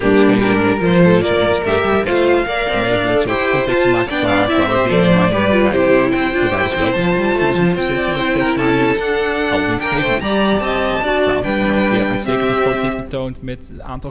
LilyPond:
<<
  \new Staff \with { instrumentName = "violin" } { \time 4/4 \tempo 4 = 147 g'4 ais'4 c''4 d''4 | e''4 f''2. | g''4 a''4 g''8 f''8 e''4 | d''2 c''4 g''4~ |
g''4 a''2 g''4~ | g''4 a''4 fis''2 | g''4 ais''4 a''2 | g''2 e''2 | }
  \new Staff \with { instrumentName = "violin" } { \time 4/4 d'4 g'8 ais'4 a'8 ais'4~ | ais'4 c''4 d''2 | c''2 d''4. c''8~ | c''4 b'4 g'4 c''4~ |
c''2.~ c''8 d''8 | c''8 ais'8 a'2. | ais'8 c''8 d''4 dis''4 d''4 | b'2 g'2 | }
  \new Staff \with { instrumentName = "viola" } { \time 4/4 ais4 d'4 f'2 | g'4 f'4 ais'4. a'8 | g'4 f'4 d'4 e'8 g'8 | a'8 d'8 g'8 f'8 e'4. f'8 |
g'8 e'8 f'2. | e'2 d'2~ | d'4 g'2 fis'4 | d'2 c'2 | }
  \new Staff \with { instrumentName = "cello" } { \time 4/4 g2 f4 ais4 | a8 g8 a4 ais8 c'8 d'4 | e'4 f'4 b4 c'4 | f4 g4 c4 c'8 d'8 |
e'8 c'8 f8 g8 a8 f8 c'4~ | c'4 cis'4 d'2 | ais8 a8 g4 c'4 d'4 | g2 c'2 | }
>>